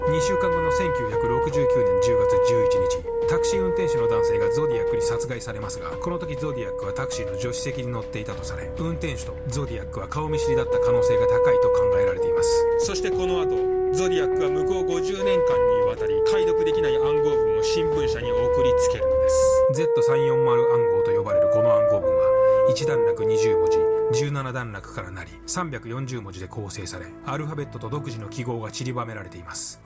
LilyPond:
\new Staff \with { instrumentName = "horn" } { \time 4/4 \tempo 4 = 79 b'4. ais'8 b'2 | ais'2. b'4~ | b'1~ | b'4. ais'8 b'2 |
ais'4 fis'2. | b'4 a'2. | b'4 c''4 ais'2 | d''4 c''4 ais'8 a'4. | }